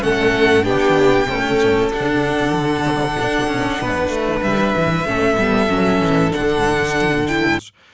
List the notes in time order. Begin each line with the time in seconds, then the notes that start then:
0.00 A3 C#4 A4 F#5
0.63 B3 D4 G4 G5
1.28 A3 C#4 A4
1.93 D4 F#5
2.53 D3
3.19 D4
3.47 C#4
3.81 B3 B4
4.09 A3
4.42 G3 E5
4.76 E3
5.04 A3 C#4 A4
5.37 G3 B3
5.68 F#3 C#4
6.00 E3
6.31 D3 D4 F#5
7.28 E4 G5